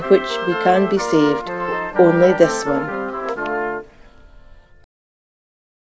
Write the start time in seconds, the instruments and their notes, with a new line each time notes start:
0.00 bassoon C4, trombone G4, oboe C5, trumpet E5
0.27 bassoon A#3
0.50 bassoon A3, trombone A4, trumpet F5
0.73 trombone G4, trumpet E5
0.95 bassoon A#3, trombone F4, oboe A#4, trumpet D5
1.44 bassoon F3, oboe A4, trumpet C5
1.70 trombone D#4
1.93 bassoon G3, trombone D4, oboe G4, trumpet A#4
2.20 trombone E4
2.28 trombone D4
2.39 bassoon A3, trombone C4, trumpet A4
2.63 bassoon A#3, trombone D4, oboe F4
2.87 trombone G3, bassoon C4, trumpet G4
3.12 trombone C4, oboe E4
3.25 trombone A#3
3.35 bassoon D3, trombone A3, oboe F4, trumpet F4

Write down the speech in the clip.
which we can be saved, only this one.